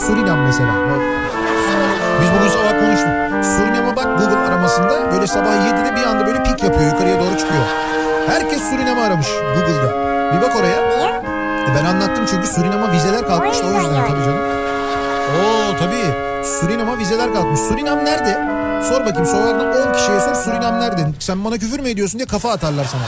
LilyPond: <<
  \new Staff \with { instrumentName = "flute" } { \time 4/4 \tempo 4 = 91 b'2 cis''4 d''4 | f''4 ais'4 c''4 d''8 dis''8 | f''4 dis''4 f''4 g''4~ | g''4 gis''4 dis''4 f''4 |
fis''4 gis''2 fis''4 | f''1~ | f''4 gis''4 a''4 fis''4 | e''4 fis''8 e''8 d''4 cis''4 | }
  \new Staff \with { instrumentName = "oboe" } { \time 4/4 fis'4. gis'8 a'2~ | a'4 g'4 f'2 | g'2 ais'2~ | ais'4 gis'4 c''4 cis''4~ |
cis''4 c''4 dis''4 c''4 | cis''1~ | cis''2. a'4 | b'4 fis'2. | }
  \new Staff \with { instrumentName = "clarinet" } { \time 4/4 d'2 e'4 a4 | d'2 c'4 ais8 c'8 | d'4 c'4 d'4 dis'4~ | dis'2 gis'2 |
ais'4 dis'2 gis'4~ | gis'1~ | gis'2 e'4 d'4~ | d'4 cis'4 b4 ais4 | }
  \new Staff \with { instrumentName = "bassoon" } { \time 4/4 b,4 b4 a8 g8 f8 e8 | d4 g4 a4 ais4 | b4 c'4 ais4 dis'4 | dis4 gis2 cis'4 |
ais4 gis4 c'4 gis4 | cis'1~ | cis'2 a4 d'4 | gis4 ais4 b4 fis4 | }
>>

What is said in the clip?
Surinam mesela. Böyle ha, Surinam. Biz bugün sabah konuştuk. Surinam'a bak Google aramasında böyle sabah 7'de bir anda böyle pik yapıyor yukarıya doğru çıkıyor. Herkes Surinam'ı aramış Google'da. Bir bak oraya. Niye? E ben anlattım çünkü Surinam'a vizeler kalkmış da o yüzden yüzden yani. tabii canım. Oo tabii. Surinam'a vizeler kalkmış. Surinam nerede? Sor bakayım sokaktan 10 kişiye sor Surinam nerede? Sen bana küfür mü ediyorsun diye kafa atarlar sana.